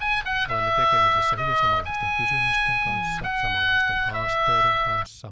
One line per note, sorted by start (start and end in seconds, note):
0.00 0.23 G#5
0.25 0.47 F#5
0.48 1.36 E5
1.36 1.82 D#5
1.85 3.22 G#5
3.23 4.13 F#5
4.13 5.04 E5